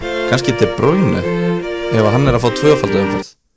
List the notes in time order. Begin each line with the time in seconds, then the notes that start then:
0.00 A3 F4 C5 F5
0.37 A#3 A#4 D5
0.79 D#3 G4 C5
1.20 F3 F4 A4
1.60 A#3 A#4 D5
2.42 C4 D#4 G4 C5
2.83 G3 D4 A#4